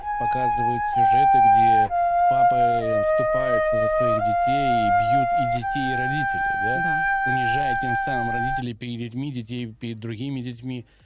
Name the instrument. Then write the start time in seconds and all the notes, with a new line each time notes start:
flute
0.00 G#5
0.94 G5
1.88 F5
2.80 D#5
4.18 F5
5.61 G5